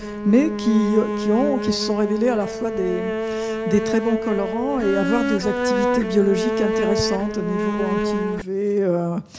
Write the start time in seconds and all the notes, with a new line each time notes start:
0.00 G#3
2.39 A3
4.81 C#4
5.41 B3
6.02 A3
7.18 G#3